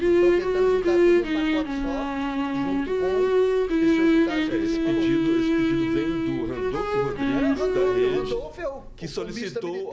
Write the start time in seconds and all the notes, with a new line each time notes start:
0.00 F4
0.41 F#4
0.83 F4
1.23 D#4
1.65 C#4
2.86 F#4
3.69 E4
4.29 D#4
4.49 E4
6.53 F#4
6.73 G#4
7.16 C#4
7.56 F#4